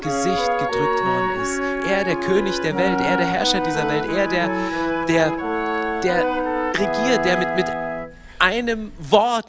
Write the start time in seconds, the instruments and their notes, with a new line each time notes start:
0.00 bassoon C#4, clarinet G#4, oboe C#5, flute F5
0.35 bassoon B3
0.68 bassoon A#3, clarinet F#4, flute A#5
1.02 bassoon F#3
1.35 bassoon C#4, flute G#5
2.02 bassoon C#3, clarinet F4
2.35 oboe B4
2.69 bassoon F#3, clarinet C#4, oboe A#4, flute F#5
3.35 bassoon B3, clarinet D#4, oboe B4
3.73 bassoon A3
4.03 bassoon G#3, clarinet E4, flute G#5
4.38 bassoon F#3, oboe A4
4.71 bassoon E3, oboe B4
5.08 oboe G#4
5.37 bassoon A3, oboe C#5, flute F#5
6.05 bassoon B3, clarinet D#4, oboe B4
6.44 oboe A4
6.75 bassoon E3, clarinet B3, oboe G#4, flute E5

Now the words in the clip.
Gesicht gedrückt worden ist. Er, der König der Welt, er, der Herrscher dieser Welt, er, der, der, der regiert, der mit, mit einem Wort,